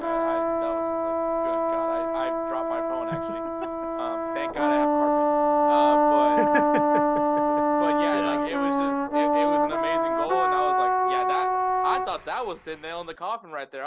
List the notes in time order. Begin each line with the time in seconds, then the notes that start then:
0.00 E4
4.57 D4
8.50 C#4
9.10 D4
9.70 E4
10.29 F#4